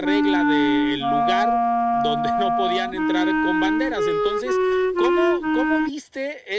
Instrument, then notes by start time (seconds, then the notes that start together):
clarinet
0.00 D4
0.97 A#3
2.93 D#4
3.93 G#4
4.44 F#4
4.93 F4
5.39 D#4